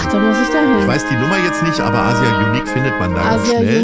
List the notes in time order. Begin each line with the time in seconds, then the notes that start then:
0.00 C4 D#4 G4 C5
0.46 A#3
0.88 G#3 G#4
1.33 D5
1.74 G3 A#4 D#5
2.65 G#3 G#4 C5
3.09 G3 A#4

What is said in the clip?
Ach, da muss ich da hin. ich weiß die Nummer jetzt nicht, aber Asia Unique findet man da Asia schnell.